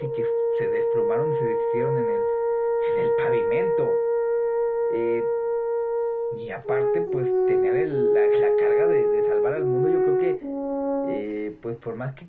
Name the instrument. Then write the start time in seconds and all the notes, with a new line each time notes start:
horn
0.00 A#4
6.64 G#4
7.06 F#4
7.89 G#4
9.55 F#4
10.41 C#4